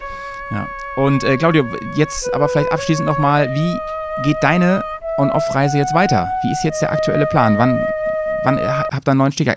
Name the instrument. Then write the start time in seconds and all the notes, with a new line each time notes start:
flute
0.00 C#5
2.22 B4
2.76 C#5
3.33 D#5
5.01 E5
5.58 F#5
6.67 D#5